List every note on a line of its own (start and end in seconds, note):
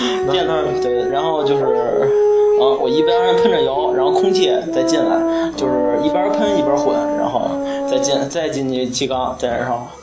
0.01 1.38 F#4
1.38 1.61 G#4
1.64 1.87 A4
1.89 2.79 G#4
2.79 3.71 A#4
3.73 4.62 F#4
4.62 5.51 E4
5.51 7.36 D4
7.38 8.30 C#4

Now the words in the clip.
电那对，然后就是。啊，我一边喷着油，然后空气再进来，就是一边喷一边混，然后再进再进去气缸再燃烧。